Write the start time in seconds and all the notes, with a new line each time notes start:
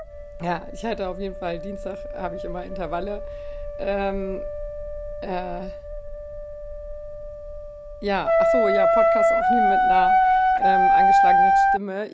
0.00 D5
8.24 E5
9.41 F#5
10.59 G5